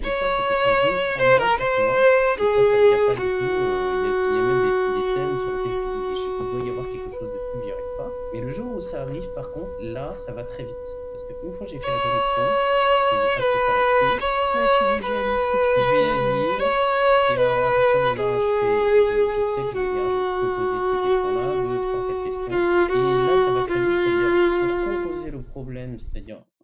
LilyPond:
\new Staff \with { instrumentName = "violin" } { \time 4/4 \tempo 4 = 76 cis''4. c''16 ais'16 c''4 gis'4 | fis'1~ | fis'4 b'2.~ | b'2. cis''4~ |
cis''4 b'4 cis''4 b'4~ | b'4 cis''4 b'4 gis'4~ | gis'4 fis'2.~ | fis'8 f'8 fis'4 f'2 | }